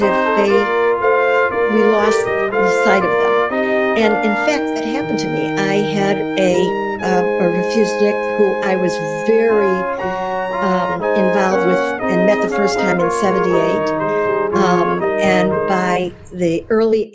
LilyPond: <<
  \new Staff \with { instrumentName = "trumpet" } { \time 4/4 \tempo 4 = 120 c''4 d''4 f''4 d''4~ | d''8 dis''8 f''4 d''4 dis''4 | f''4 g''2.~ | g''4 ais''4 gis''2~ |
gis''1 | ais''2 gis''4 fis''4 | dis''4 f''4 cis''2 | c''4 cis''4 dis''4 c''4 | }
  \new Staff \with { instrumentName = "horn" } { \time 4/4 g'8 a'8 ais'4 c''4 ais'4~ | ais'4 c''4 ais'4 g'4 | ais'1~ | ais'2 c''2~ |
c''2. cis''4~ | cis''2 c''4 cis''4 | gis'2 ais'2 | gis'2 ais'4. gis'8 | }
  \new Staff \with { instrumentName = "trombone" } { \time 4/4 dis'4 f'2. | g'4 f'2 dis'4 | d'4 dis'2.~ | dis'1~ |
dis'2. f'4 | fis'4 f'4 dis'4 cis'4 | dis'4 cis'8 dis'8 f'4 dis'4~ | dis'4 f'4 dis'2 | }
  \new Staff \with { instrumentName = "tuba" } { \time 4/4 c'4 ais4 a4 ais4 | a8 g8 a4 ais4 c'4 | ais4 dis'4 dis2 | dis'4 g4 gis2~ |
gis2. cis'4 | fis2 gis4 ais4 | c'4 cis'8 c'8 ais8 gis8 g8 dis8 | gis8 g8 f4 g8 dis8 gis4 | }
>>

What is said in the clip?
if they we lost sight of them, and in fact, that happened to me. I had a uh, a refusenik who I was very um, involved with and met the first time in 78. Um, and by the early